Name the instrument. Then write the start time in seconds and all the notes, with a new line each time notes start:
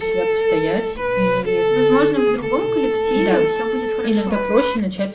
violin
0.00 A4
0.96 B4
1.45 A4
2.14 G#4
2.42 A4
4.30 B4